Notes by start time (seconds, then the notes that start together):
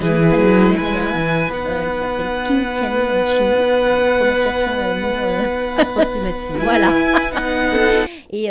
0.00 E3 E4 G#4 B4
0.36 F#3
0.76 G#3 B4 G#5
1.14 E3
1.48 B3 D#4 F#5
6.57 E4 G#5
7.32 B3 D#4 F#5
7.70 A4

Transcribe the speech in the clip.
ginseng sibérien. elle s'appelle Qingtian en Chine. prononciation non approximative. voilà. Et